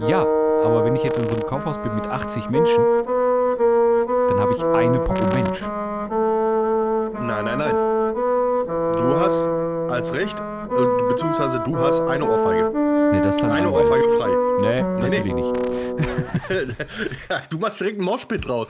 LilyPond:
\new Staff \with { instrumentName = "bassoon" } { \time 4/4 \tempo 4 = 118 dis2. gis4~ | gis4 ais4 b4 ais4 | b4 e4 fis4 gis4 | a2 gis4 a4 |
b4 e2. | gis4 b4 e'4 e4 | a4 d'2 ais4 | b4 fis4 b,2 | }